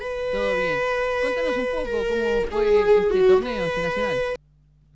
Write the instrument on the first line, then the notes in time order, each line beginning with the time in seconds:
viola
0.00 B4
1.85 A#4
2.51 G#4
3.10 F#4
3.42 B4